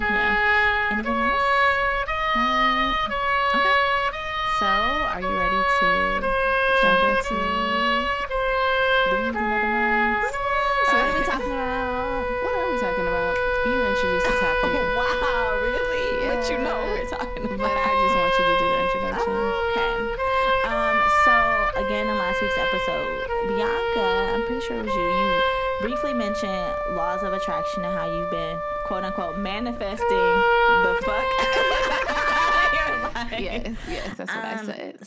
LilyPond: \new Staff \with { instrumentName = "oboe" } { \time 4/4 \tempo 4 = 58 gis'4 cis''4 dis''4 cis''4 | dis''4 cis''4 c''4 cis''4 | c''4 gis'4 cis''4 b'4~ | b'1~ |
b'4 c''4. ais'4 c''8 | d''4 c''4. ais'4. | c''4 d''2.~ | d''4 ais'4 c''4 d''4 | }